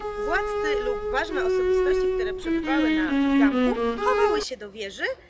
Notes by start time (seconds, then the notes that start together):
0.00 G#4
1.29 F#4
2.44 E4
2.63 D#4
3.08 C#4
3.51 B3
3.75 A#3
3.97 G#4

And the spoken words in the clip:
władcy lub ważne osobistości, które przebywały na zamku, chowały się do wieży